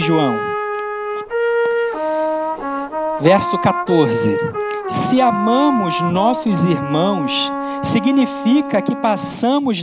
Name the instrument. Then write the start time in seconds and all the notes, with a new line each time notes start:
trombone
0.00 G#4
1.30 A#4
1.93 D#4
2.60 C#4
2.90 D#4
3.24 F4
3.87 A#4
4.53 G#4
4.84 F#4
5.17 F4
6.13 D#4
6.45 C#4